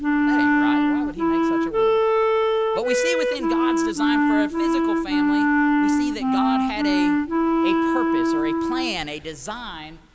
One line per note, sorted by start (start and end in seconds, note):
0.00 1.12 D4
1.15 1.70 E4
1.70 2.81 A4
2.81 3.37 B4
3.38 3.93 E4
3.93 4.49 D4
4.49 5.05 E4
5.05 6.17 D4
6.17 6.73 C4
6.74 7.27 D4
7.27 8.95 E4